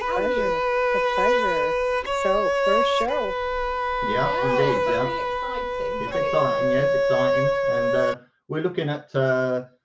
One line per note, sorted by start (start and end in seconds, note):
0.00 2.03 B4
2.06 3.07 C#5
3.08 6.12 B4
6.12 8.14 C#5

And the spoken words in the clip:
How pleasure. A pleasure. So, first show. Yeah, indeed. very Yeah, exciting. it's very exciting. Yes, exciting. And uh, we're looking at uh,